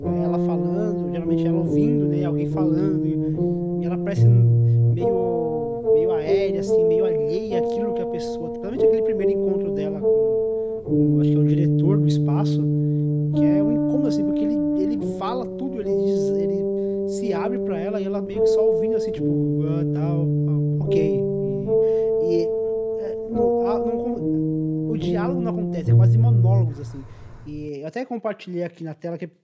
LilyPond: \new Staff \with { instrumentName = "tuba" } { \time 4/4 \tempo 4 = 72 f4. e8 d4 dis4 | f4 ais,4 ais4 a8 g8 | a4 ais4. a8 g4 | a4 d2. |
d'2 fis4 g4~ | g2 a4 d4~ | d4 g4 a2 | ais4 dis4 f4 ais,4 | }